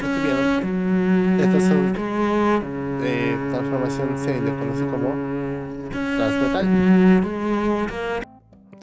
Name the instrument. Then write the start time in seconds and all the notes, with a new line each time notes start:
cello
0.00 C#4
0.62 F#3
1.96 G#3
2.61 C#3
5.93 C#4
6.61 F#3
7.23 G#3
7.89 A#3